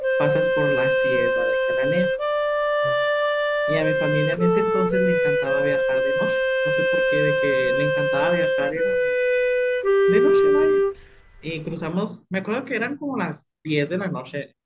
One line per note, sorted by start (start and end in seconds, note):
0.00 2.18 C5
2.18 3.80 D5
3.80 4.35 C5
4.37 4.90 A4
4.90 5.45 B4
5.45 8.72 C5
8.74 9.83 B4
9.83 10.92 G4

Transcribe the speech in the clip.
pasas por la Sierra de Cananea. Ajá. Y a mi familia en ese entonces le encantaba viajar de noche. No sé por qué, de que le encantaba viajar en- de noche, vaya. Y cruzamos, me acuerdo que eran como las 10 de la noche.